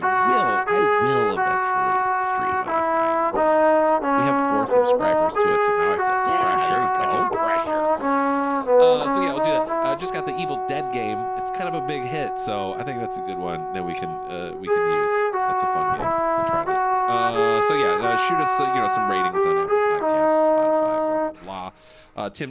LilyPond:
\new Staff \with { instrumentName = "trombone" } { \time 4/4 \tempo 4 = 90 fis'4 gis'4 fis'2 | e'4 dis'4 cis'4 b8 dis'8 | gis'4 fis'2 e'8 dis'8 | cis'4 b8 cis'8 dis'8 e'8 fis'4~ |
fis'1~ | fis'2 gis'4 fis'4 | e'4 fis'4 gis'4 fis'4~ | fis'4 g'8 gis'8 dis'2 | }